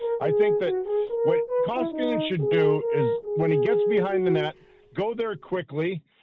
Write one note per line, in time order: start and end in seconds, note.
0.00 0.20 A#4
0.20 0.63 G#4
0.65 0.85 F#4
0.85 1.07 G#4
1.09 1.48 A#4
1.48 1.69 B4
1.75 1.91 E4
1.91 2.34 D#4
2.38 2.79 G#4
2.79 3.23 A#4
3.23 4.08 G#4
4.08 4.51 F#4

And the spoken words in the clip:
I think that what Koskinen should do is when he gets behind the net, go there quickly,